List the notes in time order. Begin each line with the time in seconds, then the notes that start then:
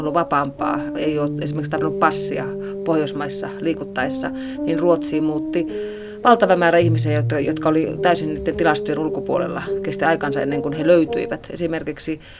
0.00 C#4
0.58 D4
1.13 D3
1.73 G3
4.00 C4
4.55 D4
5.11 D#4
5.67 G#3
6.22 A#3
6.80 A#2
7.38 D#3
7.96 G3
8.50 G#3
9.06 G3
9.33 F3
9.65 G3
10.20 G#3
10.49 A#3
10.76 C#4
11.07 A#3